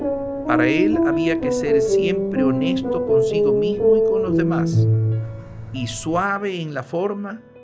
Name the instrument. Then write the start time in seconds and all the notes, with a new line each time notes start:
tuba
0.00 C#4
0.45 D#4
0.93 E4
1.41 B3
1.65 A3
1.88 G3
2.35 C4
2.84 B3
3.07 A3
3.30 G#3
3.79 A3
4.27 E3
4.72 A2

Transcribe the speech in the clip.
Para él había que ser siempre honesto consigo mismo y con los demás, y suave en la forma,